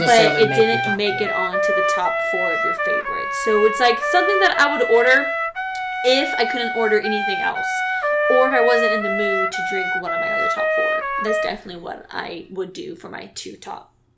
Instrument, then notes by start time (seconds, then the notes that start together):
trumpet
0.00 F#5
0.48 G5
1.04 F#5
1.25 E5
1.52 D5
2.03 E5
2.77 D5
3.04 C#5
4.00 D5
4.53 E5
5.55 F#5
7.02 G5
7.54 F#5
8.02 D5
8.51 D#5
9.00 E5
9.52 F#5
10.06 E5
10.56 D#5
11.00 C#5
11.26 D#5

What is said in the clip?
but necessarily it make didn't make four. it onto the top four of your favorites. So it's like something that I would order if I couldn't order anything else. Or if I wasn't in the mood to drink one of my other top four. That's definitely what I would do for my two top